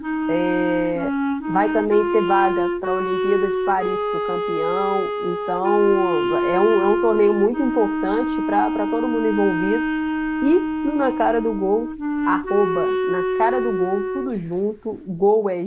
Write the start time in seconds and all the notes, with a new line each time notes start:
0.00 D#4
0.94 C#4
1.40 D#4
1.87 F4
2.80 F#4
3.77 G#4
5.61 F4
7.50 D#4
11.96 D4
12.43 F#4